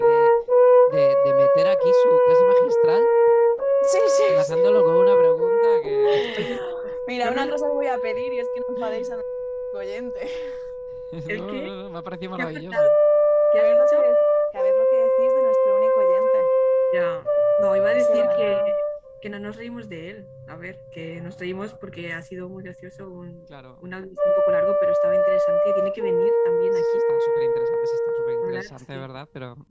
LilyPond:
\new Staff \with { instrumentName = "horn" } { \time 4/4 \tempo 4 = 67 ais'8 b'8 cis''4 b'4 ais'4 | cis''4 b'4 ais'8 gis'8 b'4~ | b'1~ | b'2~ b'16 d''4.~ d''16~ |
d''16 c''2. d''8.~ | d''4~ d''16 c''2~ c''8.~ | c''2. d''4~ | d''4 ais'2. | }